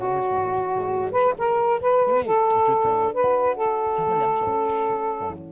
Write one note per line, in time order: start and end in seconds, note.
0.00 1.11 F#4
1.11 1.34 B4
1.37 1.80 A#4
1.80 2.24 B4
2.24 3.13 A4
3.13 3.56 B4
3.56 5.35 A4